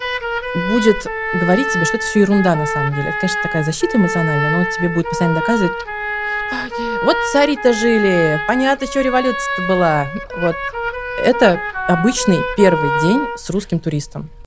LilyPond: \new Staff \with { instrumentName = "oboe" } { \time 4/4 \tempo 4 = 143 b'8 ais'8 b'4. a'4.~ | a'4. gis'8 a'4 gis'4~ | gis'4 a'2. | ais'2 gis'2 |
ais'2 gis'2~ | gis'4 cis''2.~ | cis''8 b'8 cis''8 ais'8 b'4 ais'8 gis'8 | fis'4 b'4 ais'2 | }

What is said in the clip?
будет говорить тебе, что это все ерунда на самом деле. Это, конечно, такая защита эмоциональная, но он тебе будет постоянно доказывать, вот цари-то жили, понятно, что революция-то была. Вот это обычный первый день с русским туристом.